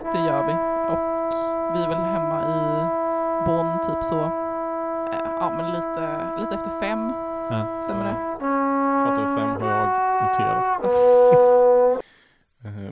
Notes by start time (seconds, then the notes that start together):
0.00 E4
8.39 C#4
9.60 F#4
10.79 B3